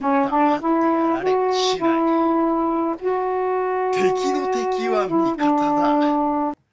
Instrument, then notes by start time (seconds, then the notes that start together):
saxophone
0.01 C#4
0.29 D4
0.59 E4
1.19 F#4
1.77 E4
2.99 F#4
5.07 E4
5.35 D4